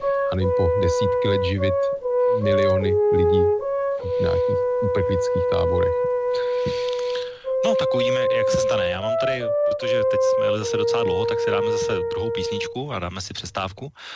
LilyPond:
\new Staff \with { instrumentName = "horn" } { \time 4/4 \tempo 4 = 150 cis''4 b'2. | cis''4 b'4 cis''4 gis'4~ | gis'4 cis''4 b'2~ | b'1~ |
b'2~ b'8 c''4.~ | c''2~ c''8 e''4 d''8~ | d''8 c''2 ais'4.~ | ais'1 | }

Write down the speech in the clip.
já nevím, po desítky let živit miliony lidí v nějakých uprchlických táborech. No, tak uvidíme, jak se stane. Já mám tady, protože teď jsme jeli zase docela dlouho, tak si dáme zase druhou písničku a dáme si přestávku.